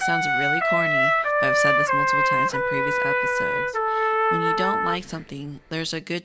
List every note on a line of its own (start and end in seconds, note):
0.00 0.60 F#5
0.60 1.23 E5
1.24 1.87 D5
1.87 2.50 C5
2.52 3.73 B4
3.73 5.00 A4